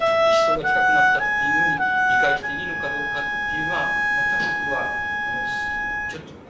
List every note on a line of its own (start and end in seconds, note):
0.00 0.58 E5
0.62 1.19 F#5
1.19 1.78 G#5
1.78 2.38 F#5
2.42 6.14 G#5